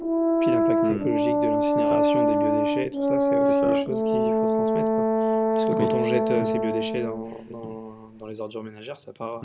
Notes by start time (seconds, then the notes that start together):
0.00 E4
0.99 D4
2.91 C#4
3.86 A3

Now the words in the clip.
Puis l'impact mmh. écologique de l'incinération des biodéchets, tout ça, c'est aussi des choses qu'il faut transmettre. Quoi. Parce que quand on jette ces biodéchets dans, dans, dans, les ordures ménagères, ça part